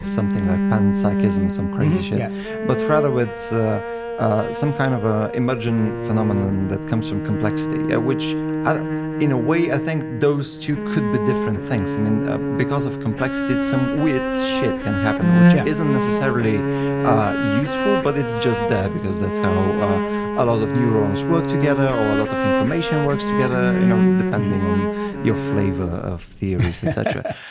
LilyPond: \new Staff \with { instrumentName = "cello" } { \time 4/4 \tempo 4 = 74 g2. a4 | ais2. ais,4 | dis1~ | dis4~ dis16 gis4 cis4.~ cis16~ |
cis16 cis'4 c'4 cis'8 f8 gis8.~ | gis16 cis4 cis'8 c'8 ais4 gis8.~ | gis4~ gis16 cis4.~ cis16 cis'8 c'8 | ais8 gis8 fis4 gis4 cis4 | }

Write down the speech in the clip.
something like panpsychism or some crazy shit, yeah. but rather with uh, uh, some kind of a emergent phenomenon that comes from complexity, uh, which. I, in a way, I think those two could be different things. I mean, uh, because of complexity, some weird shit can happen, which Yeah. isn't necessarily uh, useful, but it's just there because that's how uh, a lot of neurons work together, or a lot of information works together. You know, depending on your flavor of theories, etc.